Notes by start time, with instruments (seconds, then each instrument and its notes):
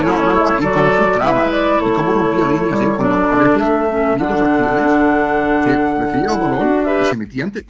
0.00 bassoon A3, oboe C#4, clarinet E4, flute C#5
0.33 oboe E4
0.60 bassoon F#3, clarinet F#4, oboe A4, flute D5
1.20 bassoon G#3, clarinet E4, oboe B4, flute E5
1.51 flute D5
1.79 bassoon A3, oboe A4, flute C#5
2.70 bassoon G3
2.98 bassoon F#3, clarinet D4, flute D5
3.29 bassoon D3
3.58 bassoon A3, flute E5
3.89 clarinet C#4
4.16 bassoon D3, clarinet D4, flute F#5
6.27 clarinet E4
6.56 bassoon D4, clarinet F#4
6.84 clarinet G4, oboe B4, flute E5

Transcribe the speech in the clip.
Y no, no, no, y cómo filtraba, y cómo rompía líneas, ¿eh? cuando a veces había dos acciones, se recibía el balón y se metía